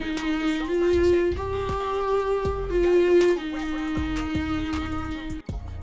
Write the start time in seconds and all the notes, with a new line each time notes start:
0.00 D#4
0.67 F4
1.36 G4
2.70 F4
3.37 D#4